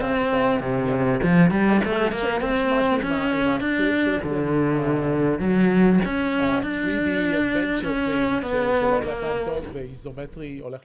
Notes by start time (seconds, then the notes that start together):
0.00 C4
0.60 C3
1.22 F3
1.50 G3
1.84 A3
2.11 A#3
2.40 C4
3.02 C#4
3.60 D4
4.23 D3
5.39 F#3
6.04 C#4
6.62 D4
7.82 C#4
8.42 B3
9.02 A#3